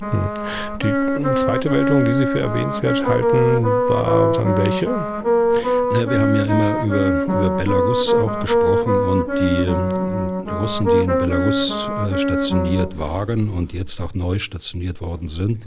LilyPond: \new Staff \with { instrumentName = "bassoon" } { \time 4/4 \tempo 4 = 149 gis2 cis'4 c'4 | cis'2 gis4 cis'8 b8 | ais4 b4 e4 fis4 | gis4 ais4 b4 cis'4 |
dis'4 cis'4 fis4 b4 | ais8 gis8 ais4 b4 cis'4 | fis2 gis4 ais8 c'8 | cis'4 gis4 cis'4 fis4 | }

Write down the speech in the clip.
Hm. Die zweite Meldung, die Sie für erwähnenswert halten, war dann welche? Naja, wir haben ja immer über, über Belarus auch gesprochen und die äh, Russen, die in Belarus äh, stationiert waren und jetzt auch neu stationiert worden sind.